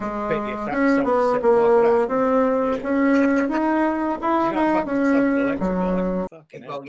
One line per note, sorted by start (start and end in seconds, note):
0.00 0.70 G#3
0.70 1.04 C#4
1.04 1.39 B3
1.41 2.07 A#3
2.07 2.77 C4
2.83 3.48 C#4
3.48 4.18 D#4
4.21 4.53 E4
4.53 4.85 D#4
4.85 5.55 C#4
5.59 6.27 F#3